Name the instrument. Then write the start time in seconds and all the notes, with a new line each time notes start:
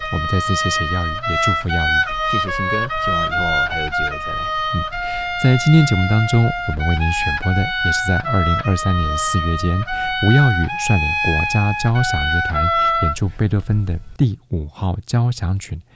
oboe
0.00 D#5
1.21 E5
1.68 F#5
2.06 D#5
2.46 C#5
2.89 D#5
3.30 F5
3.69 F#5
3.91 F5
4.10 D#5
4.91 F5
6.79 F#5
6.99 G#5
7.41 F#5
8.24 E5
8.63 D#5
9.86 F#5
10.67 G#5
11.94 F#5
12.53 E5